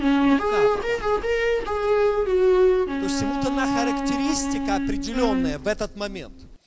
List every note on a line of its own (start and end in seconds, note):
0.00 0.38 C#4
0.38 0.79 G#4
0.83 1.00 A#4
1.00 1.21 G#4
1.23 1.64 A#4
1.66 2.26 G#4
2.26 2.87 F#4
2.87 5.11 C#4
5.11 5.52 C4